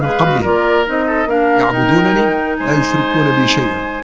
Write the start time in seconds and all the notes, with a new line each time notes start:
0.00 G#3 G#4 B4 F5
0.23 F#4
0.41 A#3 F4 A#4 D5
0.85 C4 D#4 D#5
1.06 A4
1.25 A#3 D4 A#4 F5
1.70 D#4 G5
2.14 D#3
2.56 G#3 C5 G#5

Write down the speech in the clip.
من قبلهم يعبدونني لا يشركون بي شيئا.